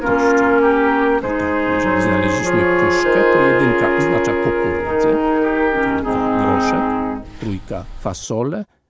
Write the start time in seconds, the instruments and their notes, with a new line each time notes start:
0.00 bassoon A#3, clarinet C#4, oboe F4, flute A#4
0.61 oboe G4
1.21 bassoon G#3, clarinet D#4, oboe G#4, flute C5
1.84 bassoon F#3
2.42 bassoon F3, clarinet F4, flute C#5
3.02 bassoon D#3, flute C5
3.60 bassoon C#3, flute A#4
4.83 bassoon D#3, clarinet D#4
5.41 oboe G4
5.72 clarinet C#4
6.01 bassoon G#2, clarinet C4, oboe D#4, flute G#4